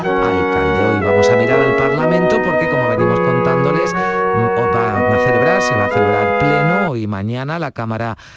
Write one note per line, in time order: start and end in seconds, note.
0.00 0.98 F#3
0.00 1.03 C#4
0.00 0.98 A#4
0.00 1.01 F#5
0.98 1.48 G#3
0.98 1.48 B3
0.98 1.97 G#4
0.98 1.99 E5
1.48 1.96 A#3
1.48 1.96 C#4
1.96 2.95 B3
1.96 2.94 D#4
1.96 2.45 F#4
1.96 2.99 D#5
2.45 3.93 B4
2.97 3.93 F3
2.97 3.93 G#4
2.97 4.93 C#5
3.93 4.91 F#3
3.93 5.90 F#4
3.93 4.91 A#4
4.91 5.91 B3
4.91 6.88 B4
4.91 5.91 D#5
5.90 6.88 G#3
5.90 6.88 G#4
5.90 6.88 F5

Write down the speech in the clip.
alcalde. Hoy vamos a mirar al Parlamento porque, como venimos contándoles, mm, van a celebrar, se va a celebrar pleno y mañana la Cámara